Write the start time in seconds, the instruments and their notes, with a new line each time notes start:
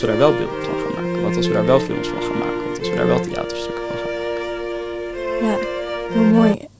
0.00 cello A#3, viola F4, violin A#4 D5
0.43 cello D#3, viola G4
0.50 violin C5
0.95 cello F3, viola F4
1.42 violin A4
1.62 viola D#4
1.86 cello A#2, viola D4, violin F4 A#4
2.79 cello F3, viola F4, violin A4 C5
3.28 cello A#3, violin A#4 D5
5.12 cello A3, violin C5
5.62 cello A#3, violin D5
5.86 violin A#4
6.09 cello F3, violin C5
6.33 violin A4 D5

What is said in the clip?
we daar wel beelden van gaan maken? Wat als we daar wel films van gaan maken? Wat als we daar wel theaterstukken van gaan maken? Ja, heel mooi.